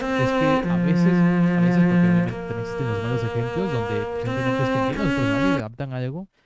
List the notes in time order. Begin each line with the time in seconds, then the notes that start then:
0.00 C4
0.63 F3
2.29 A#3
4.26 C4
4.96 C#4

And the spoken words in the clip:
es que a veces, a veces, porque obviamente también existen los malos ejemplos donde pues, simplemente es que entienden los personajes y adaptan algo